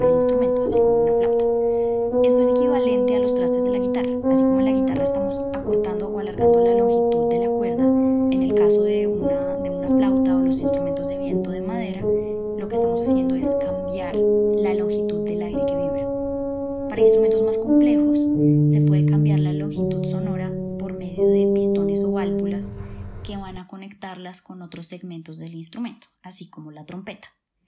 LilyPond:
\new Staff \with { instrumentName = "tuba" } { \time 4/4 \tempo 4 = 85 b4 ais2 b4~ | b2 c'4 cis'4 | gis4 ais2 c'4 | gis4 cis'4 c'4 cis'4 |
fis4 gis4 ais8 c'8 cis'4 | gis2 cis'2 | a4 d'4 d2 | fis2 g2 | }